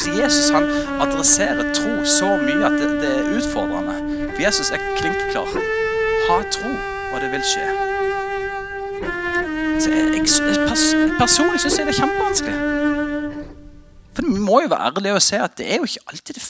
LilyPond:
\new Staff \with { instrumentName = "cello" } { \time 4/4 \tempo 4 = 143 d'2 cis'4 d'4~ | d'1~ | d'2~ d'16 g'4.~ g'16~ | g'4~ g'16 a'2 g'8.~ |
g'1~ | g'4. f'4 dis'4.~ | dis'8 d'4 dis'4 f'4. | g'4. d'2~ d'8 | }